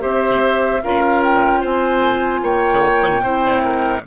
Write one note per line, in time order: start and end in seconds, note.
0.00 0.82 C4
0.00 0.80 G4
0.00 0.81 C5
0.00 0.81 E5
0.81 1.64 C#4
0.81 3.23 F4
0.81 1.60 A#4
0.81 1.21 F5
1.23 1.63 G5
1.60 2.41 C4
1.60 2.40 C5
1.60 2.44 G#5
2.41 3.21 A#3
2.41 3.22 C#5
2.41 4.00 G5
3.22 4.00 C4
3.22 4.00 E4
3.22 3.62 C5
3.63 4.00 A#4